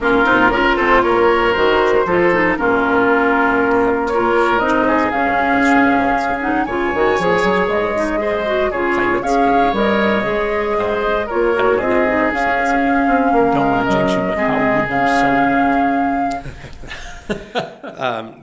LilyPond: <<
  \new Staff \with { instrumentName = "flute" } { \time 4/4 \tempo 4 = 117 ais'4. c''8 cis''4 c''4~ | c''4 ais'2. | cis''4 dis''4 f''2~ | f''8 fis''8 gis''2 dis''4~ |
dis''4 cis''4 f''4 dis''4~ | dis''2 cis''4 dis''4 | f''2. dis''4~ | dis''4 f''2. | }
  \new Staff \with { instrumentName = "oboe" } { \time 4/4 f'4 ais'8 a'8 ais'2 | a'4 f'2. | ais'4. gis'2~ gis'8~ | gis'4 cis''2. |
c''4 gis'4 cis''2~ | cis''4 c''4 ais'4 gis'4~ | gis'2 ais'2 | gis'1 | }
  \new Staff \with { instrumentName = "clarinet" } { \time 4/4 cis'8 dis'8 f'2 fis'4 | f'8 dis'8 cis'2. | f'4 dis'4 cis'2~ | cis'8 dis'8 f'8 fis'8 gis'4. dis'8 |
gis'8 fis'8 f'4 gis'4 ais'4 | gis'2 f'8 fis'8 f'8 dis'8 | cis'1 | c'4 cis'2. | }
  \new Staff \with { instrumentName = "bassoon" } { \time 4/4 ais8 c'8 cis'8 c'8 ais4 dis4 | f4 ais2.~ | ais4 c'4 cis'2~ | cis'4 cis8 dis8 f8 fis8 gis4~ |
gis4 cis4 cis'4 g4 | gis2 ais4 c'4 | cis'4. c'8 ais8 gis8 fis4 | gis4 cis2. | }
>>